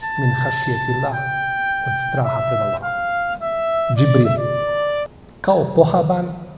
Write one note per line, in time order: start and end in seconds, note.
0.00 1.12 A5
1.12 2.22 G5
2.22 2.79 E5
2.80 3.37 F5
3.40 3.95 E5
3.95 4.24 D5
4.24 4.37 E5
4.37 5.06 D5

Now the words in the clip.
min hašijetillah od straha pred Allahom. Džibril, kao pohaban